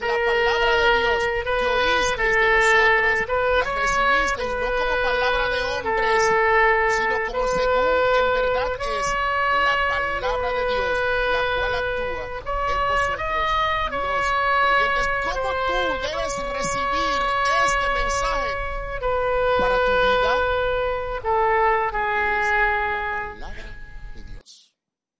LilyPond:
\new Staff \with { instrumentName = "oboe" } { \time 4/4 \tempo 4 = 82 ais'2 b'4 a'4~ | a'8 b'8 cis''4 b'2 | a'2 b'2 | cis''2 b'2~ |
b'4 cis''4 dis''4 cis''4~ | cis''4 c''4 cis''2~ | cis''2 b'2~ | b'4 a'4 gis'2 | }